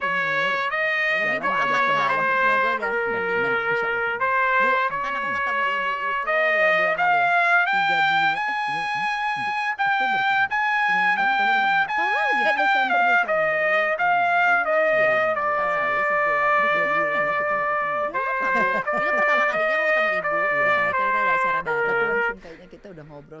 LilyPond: \new Staff \with { instrumentName = "trumpet" } { \time 4/4 \tempo 4 = 86 cis''4 dis''4 cis''4 c''4 | ais'2 c''4 cis''4~ | cis''4 dis''4 f''4 g''4 | gis''2 g''4 gis''4 |
g''4 gis''4 g''8 f''8 dis''4 | f''4 dis''4 d''2~ | d''2 c''4 d''4 | dis''4 d''4 c''4 ais'4 | }